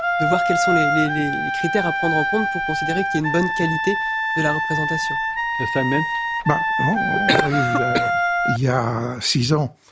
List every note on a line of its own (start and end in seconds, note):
0.00 1.06 F5
1.06 3.20 G5
3.22 5.35 A5
5.35 6.42 A#5
6.44 6.94 A5
6.94 7.48 G5
7.50 8.56 F5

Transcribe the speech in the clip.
voir quels sont les, critères à prendre en compte pour considérer qu'il y a une bonne qualité de la représentation. bah, il y a six ans